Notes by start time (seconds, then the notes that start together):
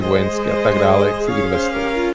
0.00 G#3 G#4 C5 D#5
1.27 C#4 C#5 F5
1.52 C5
1.72 G4 A#4
1.95 F4